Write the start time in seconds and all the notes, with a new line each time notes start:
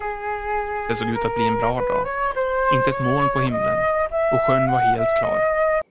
0.00 G#4
1.14 A#4
1.76 B4
2.04 C#5
2.35 C5
2.90 C#5
3.50 D#5
4.10 E5
4.67 F#5
4.97 E5
5.23 D#5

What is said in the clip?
Det såg ut att bli en bra dag. Inte ett moln på himlen och sjön var helt klar.